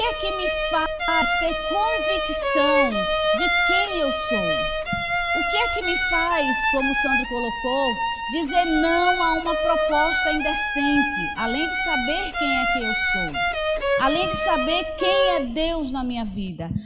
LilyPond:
\new Staff \with { instrumentName = "violin" } { \time 4/4 \tempo 4 = 124 dis''2 f''4 dis''4~ | dis''4 cis''4 dis''4 f''4 | dis''2 f''2 | fis''4 a''4 gis''4 ais''4~ |
ais''4. fis''2 dis''8~ | dis''8 fis''4 gis''2 fis''8~ | fis''4. f''4 fis''4 f''8 | dis''8 cis''8 dis''2 cis''4 | }